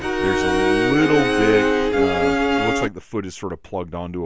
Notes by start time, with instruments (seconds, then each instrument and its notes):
0.00 cello D#4, viola F#4, violin A#4 F#5
0.96 cello C4, viola D#4, violin G#4
1.91 cello C#4, viola C#4, violin F5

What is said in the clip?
There's a little bit, uh, it looks like the foot is sort of plugged onto